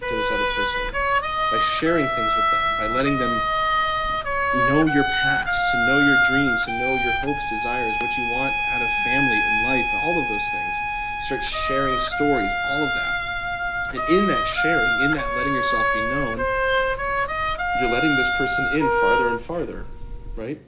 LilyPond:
\new Staff \with { instrumentName = "oboe" } { \time 4/4 \tempo 4 = 99 b'4. cis''8 dis''4 e''4~ | e''4 dis''2 cis''4 | fis''4 f''2 g''4 | gis''1~ |
gis''2. dis''4 | f''2. dis''4 | f''4 cis''2 c''4 | cis''8 dis''8 f''2 ais'4 | }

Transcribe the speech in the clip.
to this other person by sharing things with them by letting them know your past to know your dreams to know your hopes desires what you want out of family and life all of those things. You start sharing stories all of that. And in that sharing in that letting yourself be known you're letting this person in farther and farther right